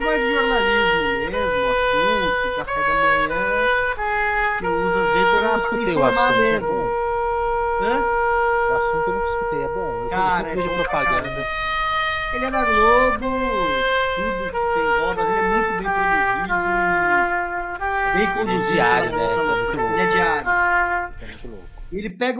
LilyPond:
\new Staff \with { instrumentName = "oboe" } { \time 4/4 \tempo 4 = 91 ais'2 b'2 | cis''4 b'4 gis'4 ais'4~ | ais'4 c''4 ais'2~ | ais'1 |
c''8 d''8 dis''2 d''4 | c''2 ais'4 a'4 | g'4 f'2 g'4 | a'4 ais'4 a'4 f'4 | }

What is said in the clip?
mais de jornalismo mesmo, assunto, café da manhã, que eu uso às vezes pra me o informar assunto, é mesmo. bom. Hã? O assunto eu nunca escutei, é bom. Eu, Cara, sempre é vejo propaganda. Ele é da Globo, tudo que tem envolve, mas ele é muito bem produzido e bem ele é conduzido. diário, pela né, que é muito Ele louco, é né? diário. Isso é muito louco. E ele pega